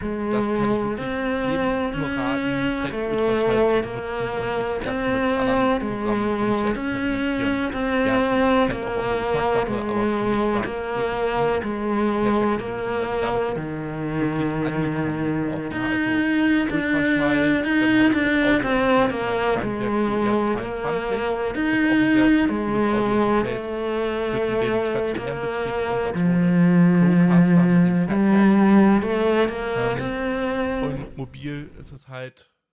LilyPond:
\new Staff \with { instrumentName = "cello" } { \time 4/4 \tempo 4 = 62 gis4 c'4 cis'4 a4 | ais4 c'4 gis4 cis'4 | c'4 ais4 gis4 ais4 | gis4 ais4 dis2~ |
dis16 dis'4 d'4 dis'8 d'8 c'8 ais16~ | ais16 gis4 ais4 dis'4 gis8.~ | gis16 a4.~ a16 ais4 f4~ | f4 g4 a8 ais8 c'4 | }